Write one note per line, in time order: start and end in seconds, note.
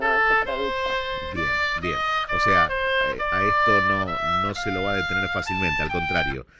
0.01 0.45 A4
0.45 1.35 C5
1.35 1.81 D5
1.81 2.27 D#5
2.28 2.69 D5
2.69 3.14 C5
3.18 4.06 D5
4.06 4.51 E5
4.55 5.45 F5
5.46 5.89 A5
5.89 6.34 G5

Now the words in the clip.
¿no? ese producto. Bien, bien. O sea, eh, a esto no, no se lo va a detener fácilmente, al contrario,